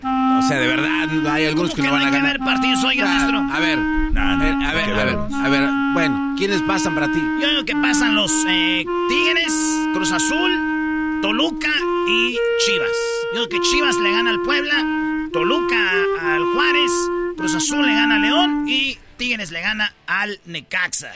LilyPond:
\new Staff \with { instrumentName = "clarinet" } { \time 4/4 \tempo 4 = 102 c'4 dis'2 cis'4 | c'4 cis'4 dis'4 cis'4 | gis4 cis'2 dis'4~ | dis'4 d'4 dis'4 f'4 |
dis'1 | f'4 ais'2 f'4~ | f'4 dis'4 f'4 g'8 f'8~ | f'4. dis'8 d'2 | }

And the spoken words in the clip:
O sea, de verdad, hay algunos ¿Cómo que, no van no a hay que ganar. ver partidos, oiga, O sea, maestro? A ver. No, no, eh, a ver, a ver, verlos. a ver. Bueno, ¿quiénes pasan para ti? Yo digo que pasan los eh, Tigres, Cruz Azul, Toluca y Chivas. Yo digo que Chivas le gana al Puebla, Toluca al Juárez, Cruz Azul le gana a León y Tigres le gana al Necaxa.